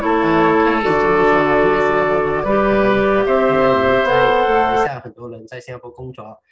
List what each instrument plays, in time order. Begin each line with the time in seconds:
0.00 bassoon A3, clarinet E4, oboe A4, flute C#5
0.82 bassoon D3, clarinet F#4, flute D5
2.43 bassoon G3, clarinet G4, oboe B4
3.26 bassoon C4, oboe C5, flute E5
4.03 bassoon B3, clarinet A4, flute F#5
4.47 bassoon A3